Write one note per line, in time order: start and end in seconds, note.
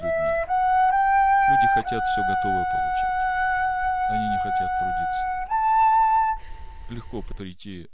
0.00 0.45 E5
0.47 0.91 F#5
0.91 1.82 G5
1.83 5.47 F#5
5.48 6.39 A5